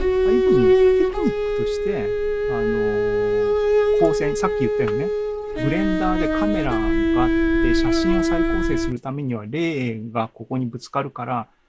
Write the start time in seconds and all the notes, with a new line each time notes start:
0.00 F#4
1.13 G#4
5.56 D#4
6.69 E4